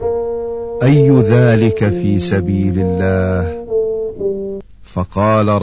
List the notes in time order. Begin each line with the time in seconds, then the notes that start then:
0.00 A#3
0.92 A3
1.85 F3
2.77 A#3
3.67 A3
4.18 G3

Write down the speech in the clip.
أي ذلك في سبيل الله؟ فقال